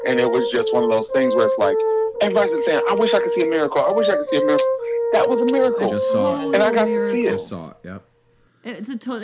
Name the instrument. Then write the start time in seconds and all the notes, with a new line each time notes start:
horn
0.00 A#4
0.54 A4
1.09 C5
1.60 A4
2.14 A#4
3.74 D5
4.26 C5
4.78 A#4
5.85 C5
6.41 A#4